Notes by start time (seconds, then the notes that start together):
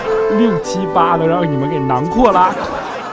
0.00 A3 E4 A4 C5
0.62 B3 D4 G4 B4
0.92 C4
1.21 D4 F#4 A4